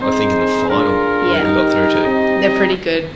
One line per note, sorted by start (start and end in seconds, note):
0.00 0.69 C4
0.00 0.69 D#4
0.00 1.38 G#4
0.00 0.69 C5
0.69 1.38 D4
0.69 1.39 F4
0.69 2.03 A#4
1.38 2.04 D#4
1.38 2.76 D#4
1.38 2.76 G4
2.03 2.73 C4
2.03 2.72 D#5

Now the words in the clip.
I think in the final. Yeah. that we got through to. They're pretty good.